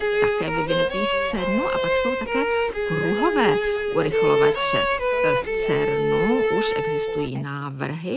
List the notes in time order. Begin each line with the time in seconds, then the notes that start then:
0.00 G#4
0.45 A#4
0.67 C5
0.89 C#5
1.37 C5
2.25 A#4
2.73 G#4
4.11 A4
4.54 C#5
4.98 B4
5.45 A4